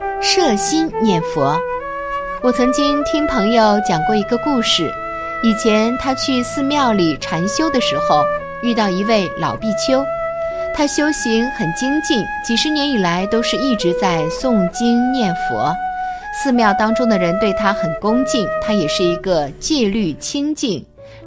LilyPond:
\new Staff \with { instrumentName = "flute" } { \time 4/4 \tempo 4 = 100 g'4. a'8 b'4 cis''4 | d''4 e''4 fis''4 e''4~ | e''1 | cis''4 d''4 cis''2 |
e''2 gis''2~ | gis''2 dis''4 b'4 | e''8 fis''2~ fis''8 gis''8 fis''8 | e''2 dis''2 | }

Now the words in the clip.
摄心念佛。我曾经听朋友讲过一个故事，以前他去寺庙里禅修的时候，遇到一位老比丘，他修行很精进，几十年以来都是一直在诵经念佛，寺庙当中的人对他很恭敬，他也是一个戒律清净、